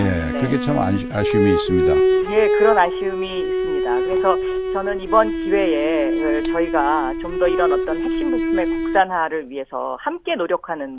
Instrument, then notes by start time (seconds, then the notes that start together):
viola
0.00 B3
1.14 G#4
1.66 F#4
2.25 G#4
2.81 F#4
5.06 E4
7.29 F#4
7.88 E4